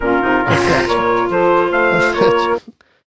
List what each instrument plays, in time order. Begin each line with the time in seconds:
0.00 bassoon A#2, clarinet C#4, saxophone F4, trumpet A#4
0.21 bassoon C3, clarinet D#4
0.43 bassoon C#3, clarinet F4
0.64 bassoon C3, trumpet C5
0.86 bassoon A#2, saxophone A#4, trumpet C#5
1.29 bassoon F3, saxophone A4, trumpet C5
1.69 bassoon A3, saxophone C5, trumpet F5
2.13 bassoon A#3, saxophone A#4, trumpet C#5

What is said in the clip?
Con CH. con CH.